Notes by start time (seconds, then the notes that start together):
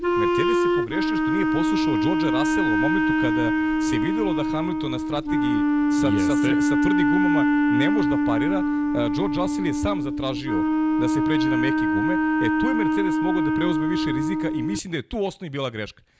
0.00 F4
0.88 D#4
5.23 D4
10.43 D#4